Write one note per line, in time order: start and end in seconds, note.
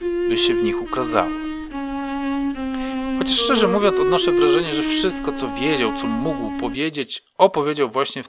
0.01 0.85 F4
0.85 1.69 D#4
1.71 2.54 C#4
2.54 3.37 C4
3.37 3.79 A#3
3.80 4.21 F#4
4.21 4.63 F4
4.66 5.08 D#4
5.08 6.76 C#4